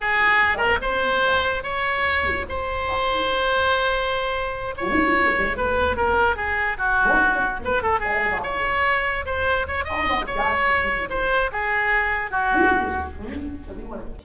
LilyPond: \new Staff \with { instrumentName = "oboe" } { \time 4/4 \tempo 4 = 146 gis'4. ais'8 c''2 | cis''2 c''2~ | c''2.~ c''8 cis''8~ | cis''4. b'4 ais'4 gis'8~ |
gis'8 fis'2 b'8 a'8 gis'8~ | gis'8 cis''2 c''4 cis''8 | dis''4 cis''2 c''4 | gis'2 fis'2 | }